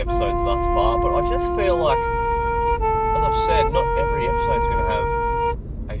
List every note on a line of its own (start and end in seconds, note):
0.03 1.87 F4
1.87 2.79 A#4
2.79 3.70 A4
3.70 5.54 A#4